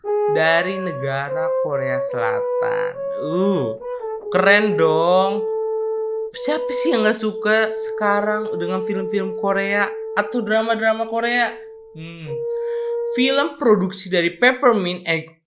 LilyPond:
\new Staff \with { instrumentName = "horn" } { \time 4/4 \tempo 4 = 142 gis'4 cis''2 c''4 | cis''4 b'2 cis''4~ | cis''4 b'8 a'8 gis'2 | a'2. b'4~ |
b'4 a'2.~ | a'1~ | a'1~ | a'4 ais'2. | }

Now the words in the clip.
dari negara Korea Selatan. Uh, keren dong. Siapa sih yang gak suka sekarang dengan film-film Korea atau drama-drama Korea? Hmm. Film produksi dari Peppermint and